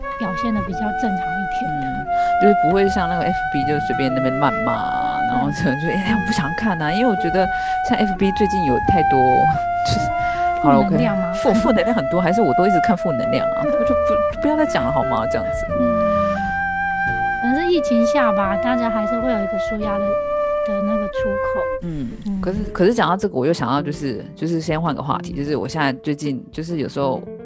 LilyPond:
\new Staff \with { instrumentName = "flute" } { \time 4/4 \tempo 4 = 88 cis''4 fis''2 f''4 | fis''2 e''4 fis''4 | gis''2 fis''2 | gis''4 g''4 f''2 |
e''2 f''4 e''4 | d''4 e''2 d''4 | g''2 d''4 e''4~ | e''4 d''2 c''4 | }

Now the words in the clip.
表现的比较正常一点。嗯，就是不会像那个 FB 就随便那边谩骂，然后就就哎我不想看呐，因为我觉得 像 FB 最近有太多 就是负能量吗？负负能量很多，还是我都一直看负能量啊？我就不不要再讲了好吗？这样子。嗯，可能是疫情下吧，大家还是会有一个舒压的。的那个出口，嗯，可是可是讲到这个，我又想到就是就是先换个话题，就是我现在最近就是有时候